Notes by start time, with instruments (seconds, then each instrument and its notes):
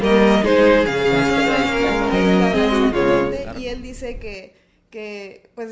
0.00 cello G3, viola A#3, violin A#4 D#5
0.43 cello G#3, viola D#4, violin G#4 C5
0.85 cello C#3, viola C#4, violin F5
1.29 cello C#4
1.47 cello C4
1.65 cello A#3
1.72 violin A#4
1.88 cello G#3
2.10 cello F#3, violin D#5
2.51 cello G#3, viola C4, violin G#4
2.71 violin F#4
2.92 cello C#3, viola G#3, violin F4 C#5